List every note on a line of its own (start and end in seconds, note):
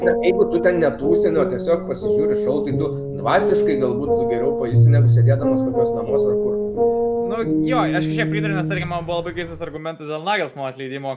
0.00 1.01 A#3
1.02 1.33 G#3
1.33 2.01 F#3
2.02 2.69 G#3
2.70 3.37 C#3
3.37 4.04 G#3
4.06 4.71 A#3
4.71 5.38 A#2
5.41 5.73 C4
5.73 6.06 A#3
6.06 6.74 G#3
6.76 7.42 A#3
7.42 8.77 D#3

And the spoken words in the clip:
Tai, jeigu tu ten netūsinio, tiesiog pasižiūri šou, tai tu dvasiškai galbūt geriau pailsi negu sėdėdamas kokios namus ar kur. Nu jo, aš kažkiek pritariu, nes tarkim, man buvo labai keistas argumentas dėl Nagelsmo atleidimo,